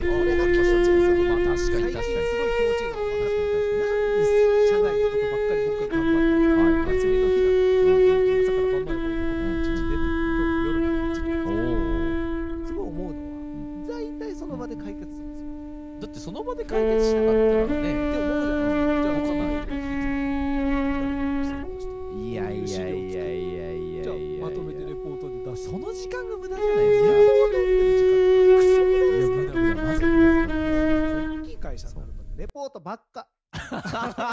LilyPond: \new Staff \with { instrumentName = "viola" } { \time 4/4 \tempo 4 = 61 f'2 ais'4 gis'4~ | gis'2 e'4 fis'4~ | fis'4 e'2.~ | e'4 d'2.~ |
d'4 a4 d'2 | cis'2 fis'2~ | fis'2. gis'4 | fis'2 e'16 dis'16 e'8 dis'4 | }